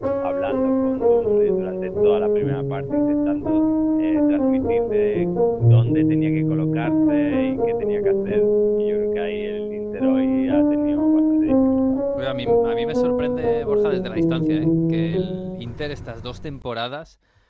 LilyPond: \new Staff \with { instrumentName = "tuba" } { \time 4/4 \tempo 4 = 123 cis'4 c'4 ais8 gis8 fis4 | gis4 cis4 d'4 dis'4~ | dis'8 d'8 c'8 ais8 gis8 f8 ais8 ais,8 | dis2 dis'8 d'8 c'8 ais8 |
gis8 g8 gis2.~ | gis8 c'4 d'4 dis'4 c'8~ | c'8 cis'4 ais4 b4 ais8 | gis8 fis8 e8 dis8 e4 fis4 | }